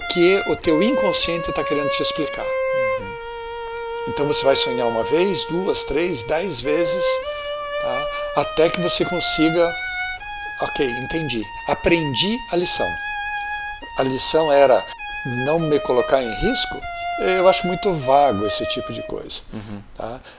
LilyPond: \new Staff \with { instrumentName = "violin" } { \time 4/4 \tempo 4 = 100 f''4 c''4 cis''2 | c''4 ais'2.~ | ais'2. c''4 | d''2 dis''4 f''4 |
fis''4 gis''2 ais''4~ | ais''4 gis''2 ais''4~ | ais''4 gis''4 dis''4 fis''4 | f''2 dis''2 | }